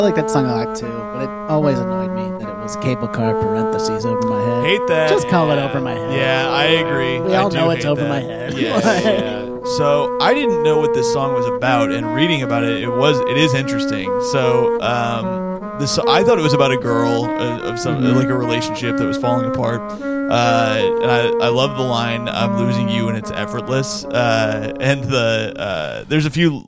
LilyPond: \new Staff \with { instrumentName = "bassoon" } { \time 4/4 \tempo 4 = 75 a4 gis4 fis4 gis4 | a4 b2 e4~ | e2. b,4 | b4 ais4 b8 cis'8 dis'8 cis'8 |
b4 cis'8 b8 ais8 gis8 fis8 gis8 | ais8 b8 cis'8 dis'8 f'8 cis'8 dis'8 cis'8 | c'8 gis8 cis'8 c'8 ais4 gis4 | g4 gis4 cis2 | }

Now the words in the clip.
like that song a lot too, but it always annoyed me that it was cable car parentheses over my head. Hate that. Just call it over my head. Yeah, I agree. We all do know it's over that. my head. Yeah, yeah. So I didn't know what this song was about, and reading about it, it was it is interesting. So um, this I thought it was about a girl uh, of some Mm-hmm. like a relationship that was falling apart. Uh, and I I love the line "I'm losing you" and it's effortless. Uh, and the uh, there's a few